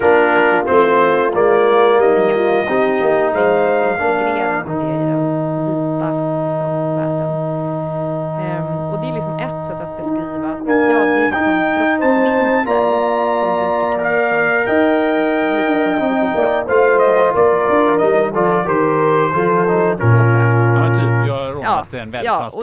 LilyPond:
<<
  \new Staff \with { instrumentName = "trumpet" } { \time 4/4 \tempo 4 = 90 ais'4 c''4 d''4 dis''4~ | dis''4 f''2 g''4~ | g''1~ | g''1 |
gis''4 g''4 a''4 ais''4~ | ais''4 f''4 g''2~ | g''4 f''8 dis''8 d''4 dis''8 d''8 | c''2 ais'2 | }
  \new Staff \with { instrumentName = "horn" } { \time 4/4 f'2. dis'8 f'8 | g'4 c''4 ais'2~ | ais'1~ | ais'1~ |
ais'2 c''4 d''4~ | d''2 dis''2~ | dis''8 d''8 c''4 ais'4. a'8 | ais'4 a'4 f'2 | }
  \new Staff \with { instrumentName = "trombone" } { \time 4/4 d'4 c'4 ais2 | dis'2 d'4 dis'4~ | dis'1~ | dis'1 |
ais4 dis'2 f'4~ | f'4 ais'2. | dis'4 f'2 dis'8 f'8 | g'4 f'8 dis'8 cis'2 | }
  \new Staff \with { instrumentName = "tuba" } { \time 4/4 ais4 a4 gis4 g4 | c'8 ais8 gis4 ais4 dis4~ | dis1~ | dis2. dis'4 |
d'4 dis'4 c'4 ais4~ | ais2 dis'4. d'8 | c'8 ais8 a4 ais8 d'8 g8 f8 | dis4 f4 ais,2 | }
>>